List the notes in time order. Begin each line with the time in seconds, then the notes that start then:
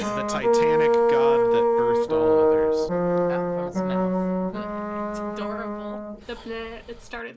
0.00 G#3
0.41 A#3
2.07 D#3
2.87 F3
3.74 F#3
4.52 G#3